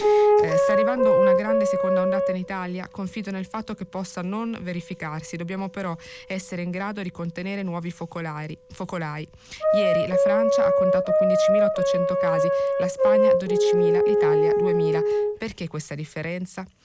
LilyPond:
\new Staff \with { instrumentName = "horn" } { \time 4/4 \tempo 4 = 125 gis'4 cis''4 c''4 cis''4~ | cis''4 b'2.~ | b'1~ | b'1~ |
b'1 | dis''4 cis''2 dis''4~ | dis''8 cis''2~ cis''8 c''4 | gis'1 | }